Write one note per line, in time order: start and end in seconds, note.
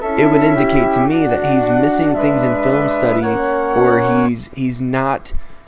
0.00 1.09 C#4
0.00 1.08 E4
0.00 0.54 A4
0.00 1.07 E5
0.55 1.08 G4
1.08 3.23 D4
1.08 2.14 D4
1.08 2.15 F#4
1.08 2.14 F#5
2.14 3.21 G#3
2.14 3.22 B4
2.14 3.20 E5
3.20 4.29 A#3
3.20 4.29 C#4
3.20 4.29 C#5
3.20 4.27 F#5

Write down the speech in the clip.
it would indicate to me that he's missing things in film study or he's he's not